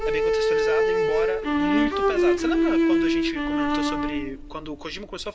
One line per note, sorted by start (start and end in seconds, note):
0.00 1.43 A4
1.44 1.90 D4
1.90 2.14 G4
2.14 2.38 F4
2.39 3.34 E4
3.34 4.29 D4